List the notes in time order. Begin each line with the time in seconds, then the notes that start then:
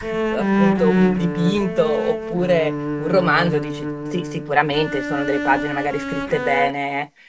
0.01 A3
0.39 G3
0.76 F#3
1.18 D3
1.58 A3
2.36 D3
4.72 D4
5.89 C#4
6.31 B3